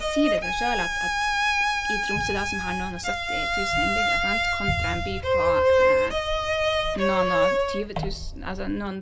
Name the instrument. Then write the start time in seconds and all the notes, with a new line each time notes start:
violin
0.00 D#5
0.41 G#5
3.03 F5
5.23 C5
6.10 D#5
6.98 C#5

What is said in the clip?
sier det seg sjøl at, at i Tromsø, da, som har noen og 70 000 innbyggere, sant? kontra en by på eh, noen og 20 000, altså noen